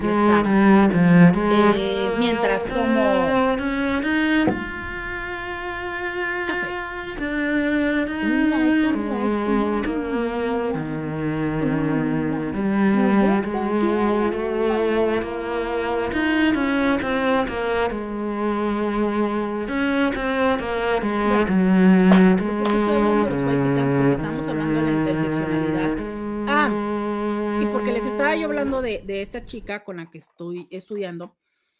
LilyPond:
\new Staff \with { instrumentName = "cello" } { \time 4/4 \tempo 4 = 67 gis8 g8 f8 gis8 ais4 c'4 | cis'8 dis'8 f'2. | d'4 dis'4 gis4 ais4 | dis2 g4 gis4 |
a4 ais4 dis'8 cis'8 c'8 ais8 | gis2 cis'8 c'8 ais8 gis8 | fis4 gis4 cis4 dis4~ | dis4 gis2. | }